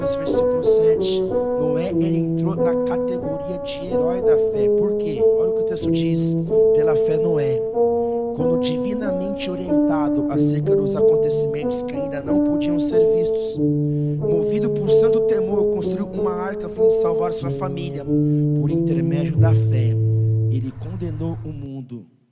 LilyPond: \new Staff \with { instrumentName = "tuba" } { \time 4/4 \tempo 4 = 93 cis'8 b8 a8 fis8 b4 e4 | b4 cis'4 b8 a8 gis4 | a4 e4 a2 | ais4 b4 cis'4 d'4 |
d8 g8 a4 b8 cis'8 d'4 | a4 d4 gis4 a4 | gis8 fis8 gis4 a4 cis4 | d4 e4 a,2 | }